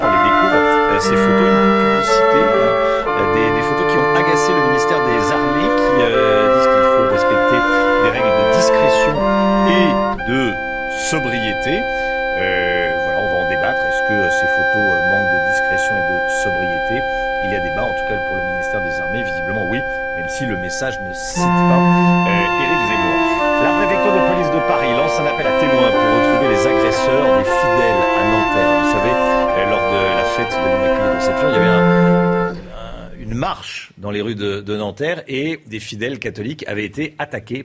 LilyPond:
<<
  \new Staff \with { instrumentName = "oboe" } { \time 4/4 \tempo 4 = 59 f''4 e''2 d''4~ | d''2 e''4 f''4 | g''8 a''8 ais''4 g''2~ | g''1~ |
g''1~ | g''4 a''2. | g''2. a''4~ | a''4 g''4. f''4. | }
  \new Staff \with { instrumentName = "horn" } { \time 4/4 e''8 d''4. cis''4 a'4~ | a'4. b'8 c''4. b'8 | c''4 d''4 c''2~ | c''1~ |
c''1~ | c''2. d''4~ | d''4 c''2. | d''2 c''2 | }
  \new Staff \with { instrumentName = "trombone" } { \time 4/4 f'8 a'8 ais'4 a'8 g'8 f'4~ | f'2 g'4 f'4 | e'4 f'4 e'2~ | e'1~ |
e'1~ | e'4 f'2.~ | f'4 e'8 f'8 g'8 e'8 f'4~ | f'2 e'4 a'4 | }
  \new Staff \with { instrumentName = "cello" } { \time 4/4 d'4 g4 a4 d4~ | d4 d'4 c'4 d'4 | a4 g4 c'2~ | c'1~ |
c'1~ | c'4 f4 f'8 e'8 d'8 c'8 | ais4 c'8 d'8 e'8 c'8 f'8 e'8 | d'8 c'8 ais4 c'4 f4 | }
>>